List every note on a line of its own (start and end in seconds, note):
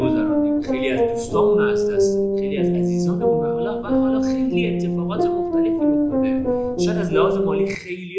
0.00 0.29 D#4
0.29 0.61 D4
0.67 0.96 C4
0.96 1.28 A#3
1.31 1.93 G#3
1.93 2.57 G3
2.57 3.20 F3
3.20 3.84 A#3
3.88 4.50 C4
4.50 5.15 F3
5.18 5.50 F4
5.50 5.78 E4
5.78 6.11 D4
6.11 6.43 C4
6.44 6.76 B3
6.76 7.09 F3
7.11 7.75 G3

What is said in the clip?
گذراندیم. خیلی از دوستامون رو از دست دادیم. خیلی از عزیزانمون و حالا و حالا خیلی اتفاقات مختلفی رخ داده. شاید از لحاظ مالی خیلی